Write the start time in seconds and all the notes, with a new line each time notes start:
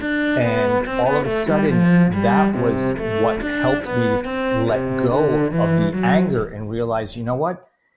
0.00 D4
0.42 B3
0.85 C4
1.06 B3
1.25 A3
1.49 G3
1.69 F3
2.13 G3
2.53 C3
2.97 A3
3.41 D4
3.84 B3
4.24 C4
4.69 C3
5.10 D3
5.51 E3
5.92 F#3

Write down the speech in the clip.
And all of a sudden, that was what helped me let go of the anger and realize, you know what?